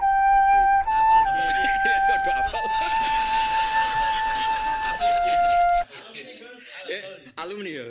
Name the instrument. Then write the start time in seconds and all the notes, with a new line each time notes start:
flute
0.00 G5
0.85 A5
1.24 G5
2.52 A5
4.99 F5